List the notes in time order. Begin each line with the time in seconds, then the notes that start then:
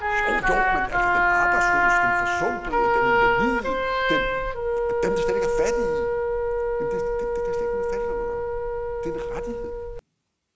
0.00 G#4
0.42 F#4
0.92 F4
2.71 A#4
3.63 C5
4.54 A#4